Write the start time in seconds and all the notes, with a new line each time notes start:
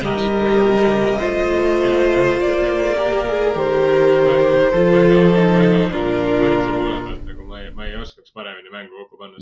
0.00 G3 G4 A#4 D#5
1.18 A3 F4 C5
2.40 A#3 D5
2.95 G4 A#4
3.27 G#4
3.54 D#3 G4 C5
4.71 F3 F4 A4
5.35 D#4
5.90 A#2 D4 F4 A#4